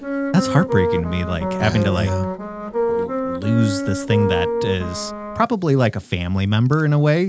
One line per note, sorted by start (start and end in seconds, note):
0.00 0.34 C#4
0.34 0.67 C4
0.67 1.01 A#3
1.03 1.37 G#3
1.39 1.72 F#3
1.72 2.05 F3
2.05 2.37 F#3
2.37 2.71 G#3
2.72 3.06 A#3
3.07 3.40 C4
3.40 4.07 C#4
4.07 4.75 A#3
4.79 5.47 G#3